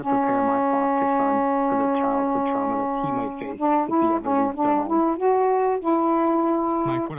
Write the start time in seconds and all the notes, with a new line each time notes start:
0.00 C#4
3.57 D4
3.87 E4
4.21 C#4
4.54 D4
4.86 E4
5.16 F#4
5.79 E4